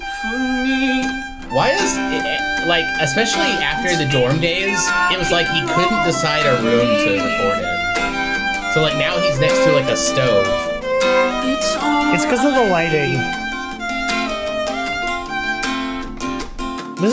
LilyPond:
\new Staff \with { instrumentName = "violin" } { \time 4/4 \tempo 4 = 122 g''2. a''4 | g''1~ | g''4. a''4 g''4 f''8~ | f''8 e''4 d''4 e''4 f''8~ |
f''8 g''4 f''8 dis''8 d''8 c''4 | d''2 c''4 dis''4 | f''4 g''2. | f''4 dis''4 f''4 g''4 | }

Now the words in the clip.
for me. Why is it, like especially after the dorm days, it was like he couldn't decide a room to record in. So like now he's next to like a stove. It's because of the lighting. This